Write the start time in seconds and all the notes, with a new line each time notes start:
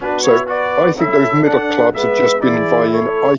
0.00 B3 D4 F#4 B4
0.22 E4 C#5
0.47 F#4 B4 D5
0.96 C#4 E4 A4 E5
1.44 D4 F#5
1.93 G#3 B3 B4 E5
2.39 E3 E4 G#4 D5
2.88 A3 A4 C#5